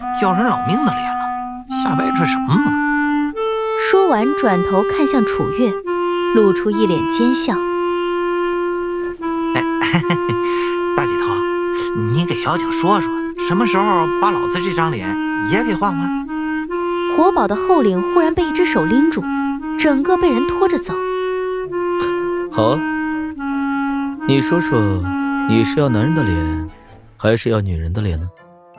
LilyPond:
\new Staff \with { instrumentName = "clarinet" } { \time 4/4 \tempo 4 = 72 b2 c'4 d'4 | a'4 g'2 f'4 | e'4 f'2 e'4 | f'2. e'4 |
f'2 dis'4 cis'8 dis'8 | f'4 fis'8 f'8 dis'4 cis'8 dis'8 | f'4 fis'4 f'4 dis'4 | cis'4 dis'4 cis'4 dis'4 | }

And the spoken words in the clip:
要人老命的脸了，瞎掰扯什么嘛？”说完，转头看向楚月，露出一脸奸笑：“哎，大姐头，你给妖精说说，什么时候把老子这张脸也给换换？”活宝的后领忽然被一只手拎住，整个被人拖着走。好啊，你说说。你是要男人的脸，还是要女人的脸呢？